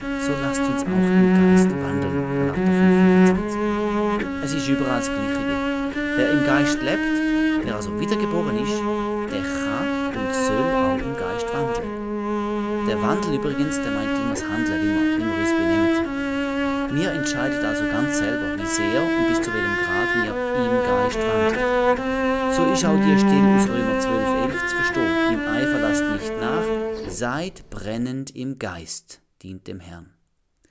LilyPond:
\new Staff \with { instrumentName = "cello" } { \time 4/4 \tempo 4 = 71 cis'4 fis4 cis4 fis4 | gis4 cis'2 d'4 | dis'4 gis2 cis'4 | c'4 ais4 gis2 |
cis'4 dis'4 e'4 cis'4 | d'2 e'4 f'4 | b4 a8 b8 c'4 g4 | c'4 f'8 e'8 d'4 a4 | }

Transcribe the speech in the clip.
so lasst uns auch im Geist wandeln. Galater 5, 25. Es ist überall das Gleiche. Wer im Geist lebt, wer also wiedergeboren ist, der kann und soll auch im Geist wandeln. Der Wandel übrigens, der meint immer das Handeln, wie wir, wie wir uns benehmen. Wir entscheiden also ganz selber, wie sehr und bis zu welchem Grad wir im Geist wandeln. So ist auch die Stelle aus Römer 12, 11 zu verstehen. Im Eifer lasst nicht nach, seid brennend im Geist dient dem Herrn.